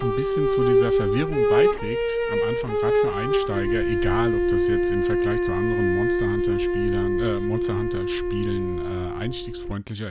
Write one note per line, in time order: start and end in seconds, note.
0.00 1.32 G4
1.32 1.76 G#4
1.78 2.66 A#4
2.68 3.11 G#4
3.11 3.52 G4
3.52 9.70 F4